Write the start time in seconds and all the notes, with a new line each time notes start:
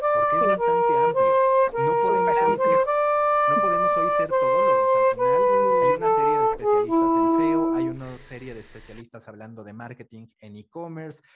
0.00 D5
0.57 A#4
1.13 C5
1.72 A#4
2.57 C5
2.84 D5
4.29 C5
5.16 B4
5.98 A4
6.60 G#4
6.84 E4